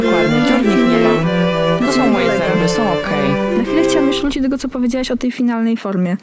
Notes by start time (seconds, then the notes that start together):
0.00 A3 F4 C5 F5
0.29 B3 D4 D5
0.61 C4 E4 G4 E5
0.88 F4 A4
1.20 F3 G4 B4 D5
1.51 E3
1.81 D3 C5 E5
2.11 C3 F5
2.41 F3 A4 D5
2.73 D3
3.03 G3 G4 B4
3.48 F4
3.63 C3 E4 G4 C5